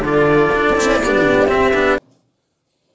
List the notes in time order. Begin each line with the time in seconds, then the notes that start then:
0.00 D3 F4 A4 D5
0.54 D4
0.76 C4 E4
1.02 B3 D4 G4
1.48 C4 E5
1.74 B3 D4